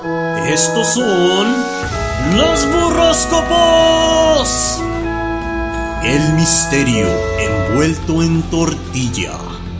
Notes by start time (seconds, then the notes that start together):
0.00 E3 E4 B4 G#5
0.48 D#4
0.95 F#3 C#4 A#4 F#5
1.91 G#3 G#4 B4 E5
2.38 A#3
2.85 B3 F#4 D#5
4.76 E4 E5
5.03 E4 G#5
5.97 E3
6.90 A3 C#5 E5